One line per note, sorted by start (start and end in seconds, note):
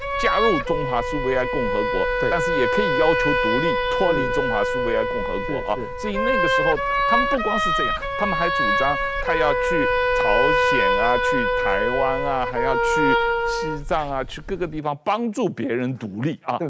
0.00 0.62 C#5
0.65 6.12 B4
6.13 6.75 C5
6.75 7.37 C#5
7.37 7.99 D#5
8.00 9.25 C#5
9.25 12.53 B4
12.54 13.79 A#4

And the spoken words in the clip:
加入中华苏维埃共和国，但是也可以要求独立，脱离中华苏维埃共和国啊。所以那个时候，他们不光是这样，他们还主张他要去朝鲜啊，去台湾啊，还要去西藏啊，去各个地方帮助别人独立啊。